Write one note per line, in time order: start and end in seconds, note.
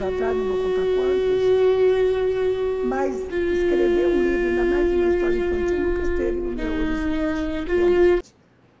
0.00 3.27 F#4
3.30 6.57 F4
6.57 7.66 D#4
7.67 8.21 F4